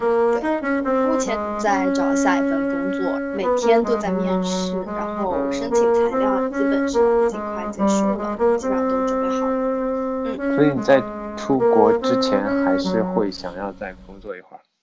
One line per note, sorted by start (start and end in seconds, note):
0.00 0.40 A#3
0.42 0.61 D#4
0.61 0.82 C#4
0.84 1.25 C4
1.25 1.65 G#3
1.65 3.41 C#4
3.42 3.61 B3
3.61 3.82 A#3
3.83 4.03 G#3
4.04 4.85 F#3
4.85 5.26 G#3
5.28 5.70 C#3
5.70 6.10 A#3
6.10 6.50 C4
6.50 6.92 C#4
6.93 7.31 A#3
7.31 7.72 G#3
7.78 8.16 G3
8.16 8.37 G#3
8.37 8.58 A#3
8.61 10.36 C4
10.36 10.75 C#4
10.75 11.58 G#3
11.58 11.99 A#3
12.00 12.42 C4
12.43 12.83 C#4
12.83 13.24 F#3